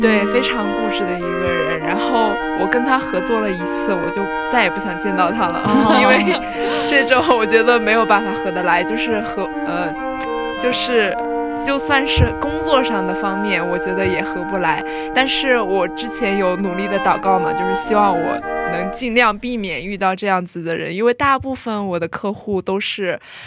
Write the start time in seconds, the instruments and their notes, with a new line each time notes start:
0.00 bassoon D#4, clarinet G4, oboe A#4, flute D#5
0.57 bassoon D4, clarinet F4, flute F5
1.19 bassoon C4, clarinet G4, oboe C5, flute D#5
1.78 bassoon D4, clarinet F4, oboe A#4, flute F5
2.37 bassoon D#4, clarinet D#4, flute G5
2.94 bassoon C4, oboe C5, flute G#5
3.56 bassoon D4, clarinet F4, oboe A#4
4.15 bassoon D#4, clarinet D#4, flute G5
5.05 bassoon D4
5.35 bassoon C4, oboe C5
5.65 bassoon A#3
5.95 bassoon G#3, flute F5
6.50 bassoon A#3, clarinet D4, oboe A#4
7.13 bassoon D#3, clarinet D#4, flute G5
8.76 bassoon D#4
9.05 flute F5
9.35 flute G5
9.50 bassoon D4
9.94 bassoon C4, oboe C5
10.24 bassoon A#3
10.55 bassoon G#3, flute F5
11.12 bassoon A#3, clarinet D4, oboe A#4
11.73 bassoon D#3, clarinet D#4, flute G5
16.03 oboe G4
16.63 bassoon G#3, oboe C5, flute F5
16.93 flute G5
17.11 flute G#5
17.22 bassoon A#3, oboe A#4, flute G5
17.80 bassoon A#2, clarinet D4, flute F5
18.12 oboe G#4
18.40 bassoon D#3, clarinet A#3, oboe G4, flute D#5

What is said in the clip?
对，非常固执的一个人。然后我跟他合作了一次，我就再也不想见到他了，哦 因为这种我觉得没有办法合得来，就是合呃，就是。就算是工作上的方面，我觉得也合不来。但是我之前有努力的祷告嘛，就是希望我能尽量避免遇到这样子的人，因为大部分我的客户都是，